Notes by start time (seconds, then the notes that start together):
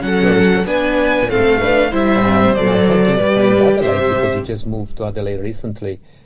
0.00 F#3 C#4 A4 F#5
0.64 B3 D4 B4 G#5
1.29 A3 C4 A4 F5
1.60 D4 B4
1.90 G3 E4 C5 E5
2.22 C4
2.54 F#3 A4 D5
3.15 G3 G4 B4
3.81 C3 C5 E5